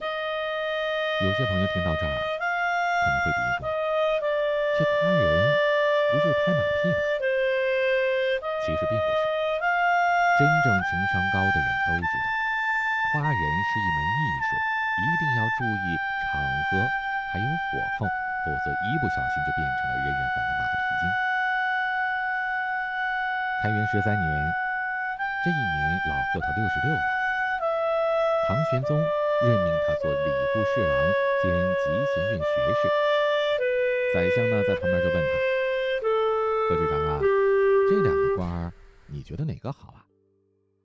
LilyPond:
\new Staff \with { instrumentName = "clarinet" } { \time 4/4 \tempo 4 = 50 dis''2 f''4 dis''8 d''8~ | d''2 c''4 dis''4 | f''4 g''4 a''4 ais''4 | a''4 g''2 fis''4~ |
fis''1~ | fis''4 g''4 fis''4 e''4 | d''4 cis''2 d''4 | b'4 c''4 a'4 g'4 | }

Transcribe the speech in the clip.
有些朋友听到这儿，可能会嘀咕了：这夸人，不就是拍马屁吗？其实并不是，真正情商高的人都知道，夸人是一门艺术，一定要注意场合。还有火候，否则一不小心就变成了人人烦的马屁精。开元十三年，这一年老贺头六十六了。唐玄宗任命他做礼部侍郎兼集贤院学士。宰相呢在旁边就问他：“贺知章啊，这两个官儿你觉得哪个好啊？”